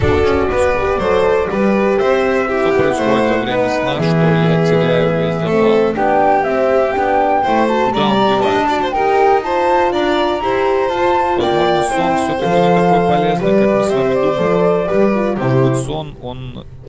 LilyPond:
<<
  \new Staff \with { instrumentName = "flute" } { \time 4/4 \tempo 4 = 121 d''1 | e''4. fis''2~ fis''8 | e''1 | g''4 e''4 g''4. a''8 |
ais''4 a''4 g''4 a''4 | ais''2 a''4 g''4~ | g''4 f''2 d''4 | e''8 d''2~ d''8 c''4 | }
  \new Staff \with { instrumentName = "violin" } { \time 4/4 a'4 b'4 c''4 b'4 | c''4 g'4 c''4 b'4 | gis'2. a'4 | g'2. c''4 |
d''4 dis''8 d''16 c''16 ais'4 c''4 | d''4 c''2 d''4 | c''2. b'4 | c''2 b'4 g'4 | }
  \new Staff \with { instrumentName = "horn" } { \time 4/4 fis'4. g'8 a'4 g'4~ | g'4 e'2 dis'4 | b2. c'4 | d'4 c'4 d'4 e'8 fis'8 |
g'4. fis'8 g'4 f'4~ | f'4 g'4 f'2 | e'4 a'2 g'4~ | g'4 a'4 g'8 f'8 e'4 | }
  \new Staff \with { instrumentName = "double bass" } { \time 4/4 d'8 cis'8 b4 fis4 g4 | c'4. b8 a4 b4 | e2. a4 | b4 c'4 b4 a4 |
g4 d'4 dis'2 | d'4 e'4 f'4 ais4 | c'4 f2 g4 | c'4 f4 g4 c4 | }
>>